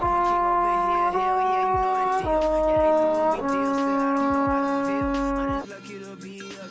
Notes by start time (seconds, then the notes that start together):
0.00 F4
1.13 F#4
2.24 D#4
3.38 C#4